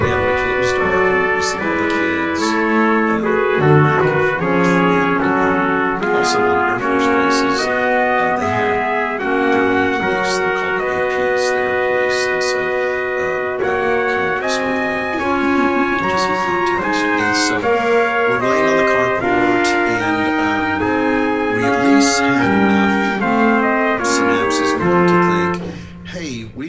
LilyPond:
<<
  \new Staff \with { instrumentName = "trumpet" } { \time 4/4 \tempo 4 = 75 d''2. cis''4 | b'8 a'8 b'8 cis''4 a'4 gis'8~ | gis'8 cis''4 dis''4 e''4 fis''8~ | fis''4. dis''2~ dis''8~ |
dis''4 fis''4 gis''2 | ais''4 gis''8 fis''8 f''4 dis''4 | f''4 g''4 gis''4 f''4 | g''4 f''8 dis''8 cis''4 c''4 | }
  \new Staff \with { instrumentName = "trumpet" } { \time 4/4 b'4 a'4 b'4 a'4 | gis'8 fis'4 gis'4 fis'4 f'8~ | f'8 fis'2 gis'4 fis'8~ | fis'8 ais'4 b'2~ b'8~ |
b'4 cis''4 dis''4 cis''4~ | cis''4 c''4 cis''4 c''4 | ais'2 gis'2 | ais'4 c''4 f'8 g'8 a'4 | }
  \new Staff \with { instrumentName = "clarinet" } { \time 4/4 fis'2 e'2 | fis'4. cis'2 b8~ | b8 cis'4 b2 cis'8~ | cis'8 fis'2.~ fis'8~ |
fis'2. f'4 | fis'8 f'8 dis'4 ais'4 g'4 | f'4 dis'2 cis'4~ | cis'4 c'4 cis'8 dis'8 f'4 | }
  \new Staff \with { instrumentName = "double bass" } { \time 4/4 b4 fis4 gis4 a4~ | a8 d8 dis8 f4 fis4 gis8~ | gis8 ais4 b4 gis4 ais8~ | ais8 fis4 b2~ b8~ |
b4 ais4 c'4 cis'4 | fis4 gis4 ais4 c'4 | d'4 dis'4 c'4 cis'4 | g4 a4 ais4 f4 | }
>>